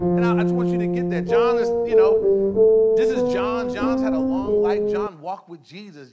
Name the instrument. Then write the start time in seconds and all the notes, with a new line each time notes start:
tuba
0.00 F3
1.27 A#3
1.89 A3
2.21 G3
2.54 A3
3.13 B3
3.80 C4
4.45 G#3